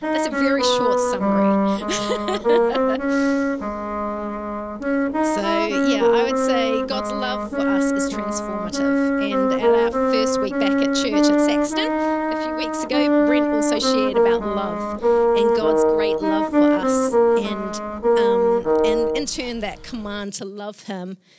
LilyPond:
\new Staff \with { instrumentName = "bassoon" } { \time 4/4 \tempo 4 = 100 dis'8 cis'8 b4 g4 gis4 | ais8 c'8 cis'4 gis2 | cis'8 dis'8 e'8 cis'8 ais8 c'4 gis8~ | gis8 cis'4 gis4 cis'4 c'8 |
ais8 c'4 cis'4 d'4 dis'8~ | dis'4. d'4. c'8 ais8 | gis4 ais4 dis4 dis'8 d'8 | c'8 ais8 gis4 ais4 dis4 | }